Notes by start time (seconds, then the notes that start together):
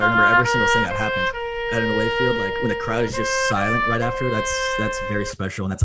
0.00 F4
0.43 A#4
0.89 C5
1.33 A#4
3.12 C5
3.55 D5
4.00 C5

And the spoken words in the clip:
I remember every single thing that happened at an away field. Like when the crowd is just silent right after, that's that's very special and that's